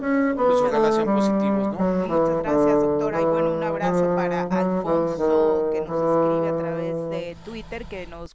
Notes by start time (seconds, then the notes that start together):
0.00 C#4
0.36 B3
0.70 A3
1.04 G3
1.78 F#3
2.07 E3
2.45 D3
3.11 E3
3.81 F3
4.49 F#3
4.83 E3
5.17 D#3
5.87 E3